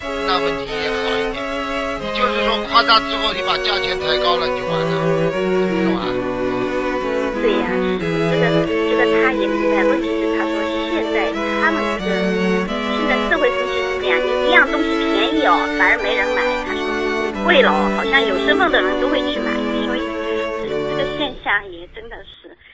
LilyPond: <<
  \new Staff \with { instrumentName = "violin" } { \time 4/4 \tempo 4 = 90 e''4 fis''4 e''4 dis''4 | e''4 fis''4 d''8 cis''4.~ | cis''4 b'2. | e''8 d''8 cis''4 b'4 cis''4~ |
cis''8 d''8 e''4 fis''4 e''4 | cis''8 fis''8 d''4 e''4 fis''4 | g''4 fis''4 e''2 | d''2 cis''4 d''4 | }
  \new Staff \with { instrumentName = "violin" } { \time 4/4 cis''4 dis''4 cis''4 c''4 | cis''2 b'2 | ais'4 fis'2 e'8 fis'8 | gis'4 a'4 b'4 a'4~ |
a'4 b'8 cis''8 d''8 cis''8 d''4 | cis''4 b'4 a'2 | b'4 fis'4 b'4 a'8 g'8 | fis'4 e'2 fis'4 | }
  \new Staff \with { instrumentName = "viola" } { \time 4/4 gis'4 a'4 gis'2~ | gis'4 fis'2 g'4 | fis'8 e'8 d'4. cis'8 b4 | e'1~ |
e'2 a4 b4 | fis'2 e'4 d'4~ | d'2. cis'4 | d'4 b4 a2 | }
  \new Staff \with { instrumentName = "cello" } { \time 4/4 cis'4 c'4 cis'4 gis4 | cis'4 ais4 b4 e4 | fis4 b,4 b8 a8 gis8 fis8 | e4 a4 gis4 a4~ |
a4 gis4 fis4 gis4 | ais4 b4 cis'4 d'4 | b4 a4 g4 a4 | b4 gis4 a4 d4 | }
>>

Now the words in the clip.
那问题也好一点。你就是说夸大之后，你把价钱抬高了，你就完了，听不懂啊？对呀、师傅，这个这个他也明白。问题是他说现在他们这个现在社会风气是这样，你一样东西便宜哦，反而没人买。他说你贵了哦，好像有身份的人都会去买，所以这这个现象也真的是